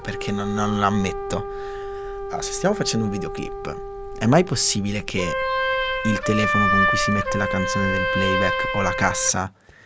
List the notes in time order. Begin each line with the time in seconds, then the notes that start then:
0.00 G4
5.17 C5
6.22 D5
7.25 C5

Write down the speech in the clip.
Perché non, non l'ammetto. Allora, se stiamo facendo un videoclip, è mai possibile che il telefono con cui si mette la canzone del playback o la cassa